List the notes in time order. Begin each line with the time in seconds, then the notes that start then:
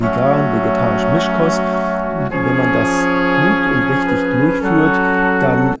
0.00 F#3 A3 C#4 F#4
2.29 F3 C#4 G#4 C#5
4.05 B4
4.61 F#3 F#4 A4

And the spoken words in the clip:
vegan, vegetarisch, Mischkost. Wenn man das gut und richtig durchführt, dann